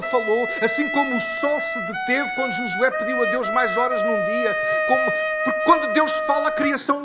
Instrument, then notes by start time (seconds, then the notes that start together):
trumpet
0.01 E5
1.92 F#5
2.90 D#5
3.42 E5
3.89 D#5